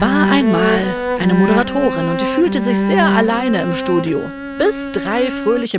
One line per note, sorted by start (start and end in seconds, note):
0.00 0.39 G3
0.39 0.80 A3
0.81 1.21 B3
1.21 1.61 G3
1.62 2.43 C4
2.45 3.25 G3
3.25 4.06 C4
4.08 5.65 C#4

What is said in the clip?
war einmal eine Moderatorin und die fühlte sich sehr alleine im Studio, bis drei fröhliche